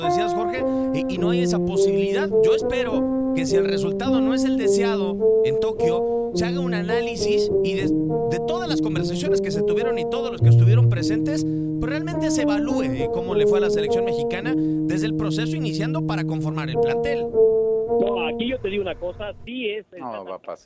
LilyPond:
\new Staff \with { instrumentName = "tuba" } { \time 4/4 \tempo 4 = 104 f'4 c'4 f4 g4 | a8 b8 c'4 g4 c'4 | g4 a4 ais4 f4 | ais8 gis8 g8 dis8 ais4 dis8 f8 |
g8 gis8 ais4 ais,4 dis4~ | dis4 dis'8 d'8 c'8 ais8 gis4 | ais4 dis2.~ | dis4 ais4 a4 ais4 | }